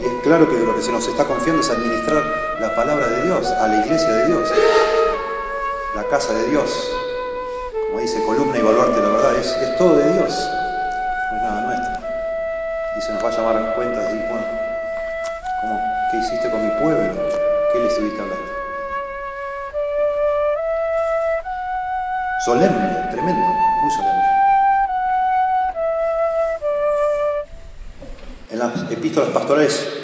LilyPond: \new Staff \with { instrumentName = "flute" } { \time 4/4 \tempo 4 = 70 b'4. cis''8 dis''4 e''4 | fis''8 e''8 dis''4 cis''4 b'4~ | b'4 a'4 d''4 e''4 | fis''2 e''2~ |
e''2 fis''4 e''4 | d''4 cis''2 d''4 | e''4 fis''2 a''4 | g''4 fis''4 e''4 d''4 | }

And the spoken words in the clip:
Y es claro que lo que se nos está confiando es administrar la palabra de Dios, a la iglesia de Dios, la casa de Dios. Como dice columna y baluarte, la verdad, es, es todo de Dios, no es nada nuestro. Y se nos va a llamar cuentas y bueno, ¿cómo, ¿qué hiciste con mi pueblo? ¿Qué le estuviste hablando? solemne, tremendo, muy solemne. En las epístolas pastorales